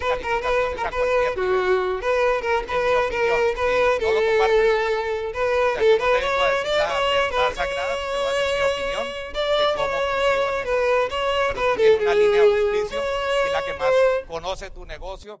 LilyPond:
\new Staff \with { instrumentName = "violin" } { \time 4/4 \tempo 4 = 135 b'8 ais'8 b'8. ais'16 b'4 fis'4~ | fis'8 b'4 ais'8 b'4 ais'4 | b'4 a'2. | b'4 a'8 b'8 cis''4 d''8 cis''8~ |
cis''8 b'8 cis''2.~ | cis''4 d''4 cis''2 | b'4 cis''4 b'8 a'8 gis'4~ | gis'4 cis''2 c''4 | }